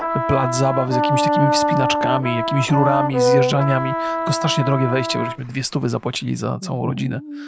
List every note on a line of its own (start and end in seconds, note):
0.00 0.89 E4
0.89 2.22 D4
2.22 2.67 E4
2.70 3.11 D4
3.11 3.56 B3
3.58 5.37 E4